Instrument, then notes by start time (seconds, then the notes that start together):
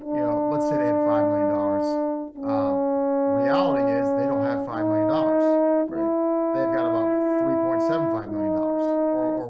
horn
0.00 D4
2.35 C#4
4.70 D#4
5.87 E4
8.26 D#4